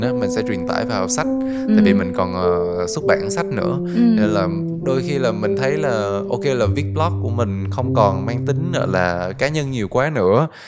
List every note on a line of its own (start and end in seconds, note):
0.00 1.20 B3
1.21 1.79 C4
1.79 2.39 B3
2.39 2.99 A3
3.01 3.59 G3
3.59 4.19 F3
4.20 4.80 E3
4.81 5.41 F3
5.41 6.61 G3
6.62 7.82 G2
7.82 9.02 C3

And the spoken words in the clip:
á mình sẽ truyền tải vào sách. Tại vì mình còn ờ, xuất bản sách nữa. Nên là đôi khi là mình thấy là ok là viết blog của mình không còn mang tính gọi là cá nhân nhiều quá nữa